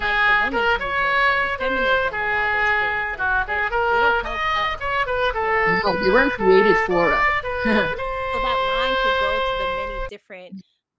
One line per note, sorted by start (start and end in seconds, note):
0.00 0.51 G#4
0.52 0.78 A#4
0.79 1.58 C#5
1.58 2.11 C5
2.11 3.17 G#4
3.18 3.44 F#4
3.47 3.70 G#4
3.70 4.24 A#4
4.24 4.77 D#5
4.79 5.06 C#5
5.06 5.33 B4
5.34 5.85 A4
5.85 6.38 B4
6.38 6.89 A4
6.89 7.42 D5
7.43 7.96 B4
7.97 10.09 C5